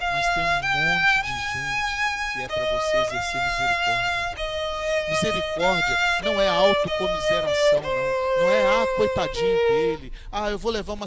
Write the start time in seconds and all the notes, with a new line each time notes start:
0.00 F5
0.62 G5
1.22 G#5
2.49 D#5
3.10 F5
4.37 D#5
5.59 F5
6.22 D5
6.87 D#5
7.46 D5
7.83 C5
9.34 A#4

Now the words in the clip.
Mas tem um monte de gente que é para você exercer misericórdia. Misericórdia não é autocomiseração, não. Não é, ah, coitadinho dele. Ah, eu vou levar uma